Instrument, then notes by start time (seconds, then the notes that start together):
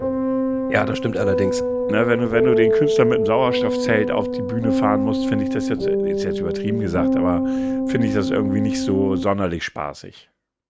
tuba
0.00 C4
1.14 B3
2.30 A3
3.45 B3
4.62 C4
5.78 G3
6.94 C4